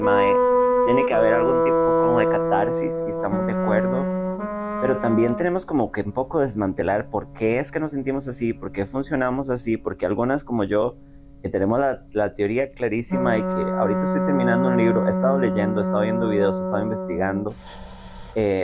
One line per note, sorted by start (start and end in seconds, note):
0.00 1.09 B3
1.10 3.28 E3
3.29 4.37 F#3
4.37 5.44 G#3
5.44 13.08 C#3
13.10 17.46 F#3